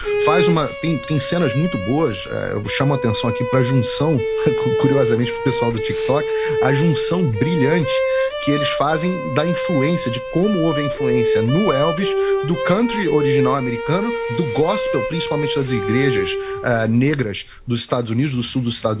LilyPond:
\new Staff \with { instrumentName = "violin" } { \time 4/4 \tempo 4 = 115 gis'4 cis''2.~ | cis''4 b'2. | a'2 ais'4 a'4~ | a'2 ais'4 c''4 |
d''4 c''2. | d''4 a'4 d''4 g'4 | c''8 ais'8 a'4 ais'2 | c''4 ais'4 g'2 | }